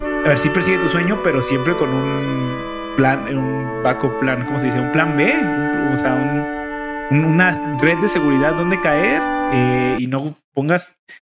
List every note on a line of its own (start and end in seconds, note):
0.00 0.55 D4
0.00 2.23 F#4
0.00 1.11 A4
0.00 3.33 D5
0.55 1.10 C#4
1.11 1.66 B3
1.11 3.33 B4
1.66 2.22 A3
2.23 3.34 G#3
2.23 4.43 E4
3.33 4.45 A3
3.33 7.77 A4
3.33 4.43 C#5
4.43 7.76 D4
4.43 8.89 D4
4.43 6.66 F#5
6.66 8.88 A5
7.77 8.89 F4
7.77 9.98 D5
8.88 9.98 B3
8.88 9.98 D4
8.88 9.98 G5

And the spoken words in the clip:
a ver, sí persigue tu sueño, pero siempre con un plan, un backup plan, ¿cómo se dice? Un plan B, o sea, un, una red de seguridad donde caer eh, y no pongas